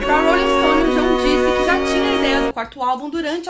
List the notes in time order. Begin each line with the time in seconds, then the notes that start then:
0.00 A#3 C#4 F#4 C#5
0.84 B3 D#5
1.68 A#3 C#4